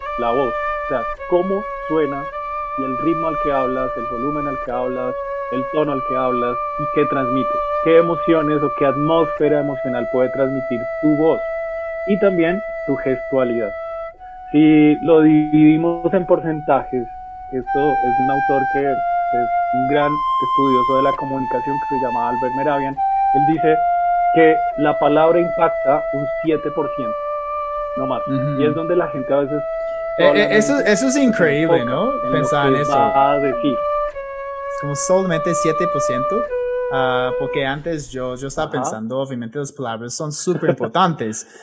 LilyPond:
\new Staff \with { instrumentName = "flute" } { \time 4/4 \tempo 4 = 51 d''4 cis''4 d''2 | cis''4 d''2. | e''1 | fis''2. g''4 |
f''4 c'''4 a''4. g''8 | f''4 e''4. d''4.~ | d''4 e''2 d''4 | e''8 d''8 cis''4 d''4 b'4 | }